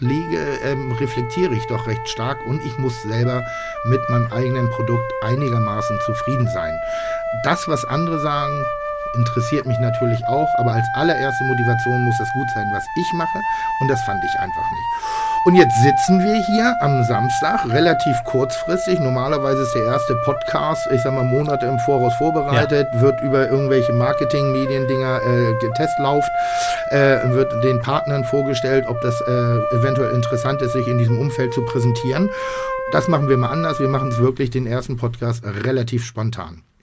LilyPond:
\new Staff \with { instrumentName = "flute" } { \time 4/4 \tempo 4 = 56 a'2. e''8 d''8 | c''4 d''4 e''4 d''4~ | d''4 e''8 f''8 g''2 | a''4 g''8 a''16 ais''16 a''8 g''8 f''4 |
g''8 f''8 e''4 d''4 e''4 | f''4 e''4 d''4 c''4 | f''4 e''8 d''8 e''4 d''4~ | d''4 ais'4 c''4 d''4 | }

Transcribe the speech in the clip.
lege, ähm, reflektiere ich doch recht stark und ich muss selber mit meinem eigenen Produkt einigermaßen zufrieden sein. Das, was andere sagen, interessiert mich natürlich auch, aber als allererste Motivation muss das gut sein, was ich mache und das fand ich einfach nicht. Und jetzt sitzen wir hier am Samstag, relativ kurzfristig. Normalerweise ist der erste Podcast, ich sag mal, Monate im Voraus vorbereitet, wird über irgendwelche Marketing-Mediendinger äh, getestlauft, äh, wird den Partnern vorgestellt, ob das äh, eventuell interessant ist, sich in diesem Umfeld zu präsentieren. Das machen wir mal anders. Wir machen es wirklich den ersten Podcast relativ spontan.